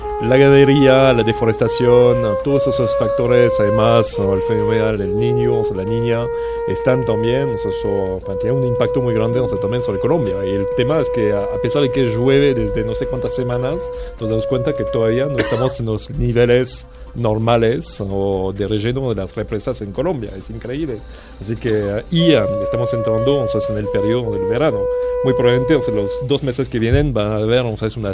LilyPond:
\new Staff \with { instrumentName = "horn" } { \time 4/4 \tempo 4 = 73 gis'2 ais'8 c''8 cis''4 | c''4 ais'4 gis'4 ais'4~ | ais'2 b'2~ | b'1~ |
b'4~ b'16 cis''2 b'8.~ | b'1~ | b'2. cis''4~ | cis''4 b'8 ais'8 b'2 | }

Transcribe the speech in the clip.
la ganadería, la deforestación, todos esos factores, además el fenómeno del niño, o sea, la niña, están también, o sea, tienen un impacto muy grande o sea, también sobre Colombia. Y el tema es que a pesar de que llueve desde no sé cuántas semanas, nos damos cuenta que todavía no estamos en los niveles normales o de relleno de las represas en Colombia. Es increíble. Así que, y um, estamos entrando entonces, en el periodo del verano. Muy probablemente sea, los dos meses que vienen van a haber o sea, es una